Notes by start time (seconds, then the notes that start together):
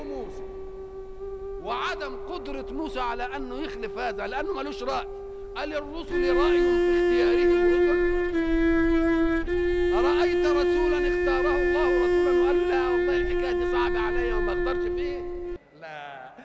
0.00 G4
6.11 F4
8.32 E4
9.46 F4